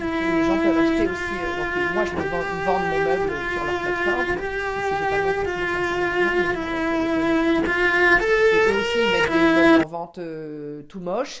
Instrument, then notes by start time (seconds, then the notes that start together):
cello
0.00 E4
1.06 F4
2.19 G4
3.28 F4
4.37 G4
5.45 F4
6.54 E4
7.66 F4
8.19 A4
8.71 A#4
9.26 E4